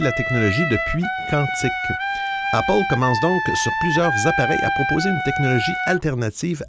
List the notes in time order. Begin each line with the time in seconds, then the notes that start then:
0.00 E5
1.02 F#5
1.99 G5
3.00 A5
4.02 G5
4.97 F#5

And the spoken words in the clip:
de la technologie depuis quantique. Apple commence donc sur plusieurs appareils à proposer une technologie alternative